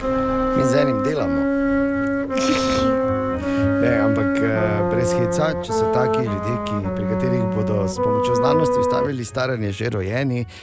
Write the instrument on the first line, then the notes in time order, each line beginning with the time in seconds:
bassoon
0.00 C4
1.14 C#4
2.27 C4
3.39 C#4
4.53 F3
5.67 A3
6.24 G#3
6.82 F#3
7.95 B3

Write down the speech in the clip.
Mi z enim delamo. Ne, ampak eh, brez heca, če so taki ljudje, ki, pri katerih bodo s pomočjo znanosti ustavili staranje že rojeni,